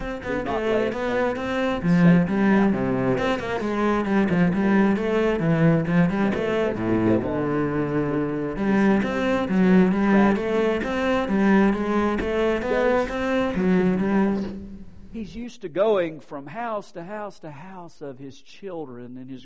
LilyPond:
\new Staff \with { instrumentName = "cello" } { \time 4/4 \tempo 4 = 133 c'8 b8 a4 b4 c'4 | f4 g4 c4 c'8 ais8 | gis4 g8 f8 g4 a4 | e4 f8 g8 a4 a,4 |
d2. g4 | c'4 fis4 g4 a4 | c'4 g4 gis4 a4 | b4 c'4 fis4 g4 | }